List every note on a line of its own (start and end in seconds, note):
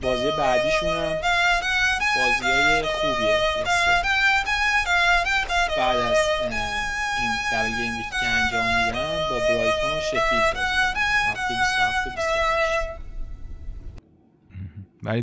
0.02 1.22 D#5
1.22 1.61 F5
1.61 2.00 F#5
2.00 2.40 G#5
2.41 2.82 F5
2.82 3.64 D#5
3.65 4.03 F5
4.03 4.43 G5
4.46 4.85 G#5
4.85 5.24 F5
5.24 5.45 G5
5.48 5.68 F5
5.68 6.49 D#5
6.51 8.11 G#5
8.11 8.51 F#5
8.51 8.92 F5
8.93 10.14 D#5
10.14 10.54 E5
10.54 10.94 F#5
10.94 11.35 G#5
11.35 12.16 F#5
12.16 12.97 E5